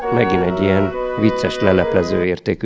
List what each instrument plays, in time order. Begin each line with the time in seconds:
0.00 bassoon A#3, clarinet F#4, oboe C#5, flute F#5
0.45 bassoon F#3, oboe A#4, flute E5
0.90 bassoon B3, oboe B4, flute D#5
1.81 bassoon A#3, clarinet G#4
2.03 bassoon G#3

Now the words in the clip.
megint egy ilyen vicces, leleplező értékű